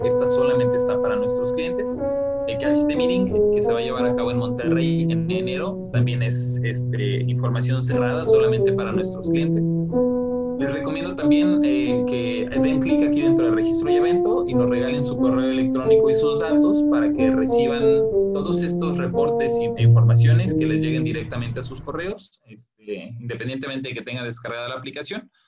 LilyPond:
\new Staff \with { instrumentName = "tuba" } { \time 4/4 \tempo 4 = 91 b2. cis'4 | d'8 b8 gis8 ais8 b4 e4 | fis4 b,2. | b8 a8 g8 fis8 e4 b4 |
cis'4 d'4 b4 c'8 d'8 | e'4 f'4 b4 c'4 | a4 d'4 c'8 ais8 a8 g8 | f4 ais4 ais,4 dis4 | }